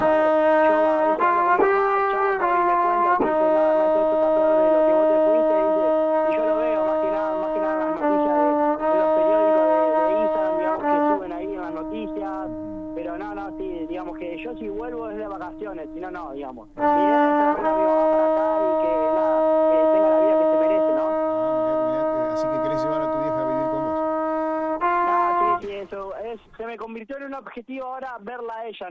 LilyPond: \new Staff \with { instrumentName = "trombone" } { \time 4/4 \tempo 4 = 75 dis'4. f'8 g'4 f'4 | dis'1~ | dis'2 d'4 dis'4~ | dis'4. d'8 dis'2~ |
dis'1~ | dis'4 d'4 dis'2~ | dis'1~ | dis'2. f'4 | }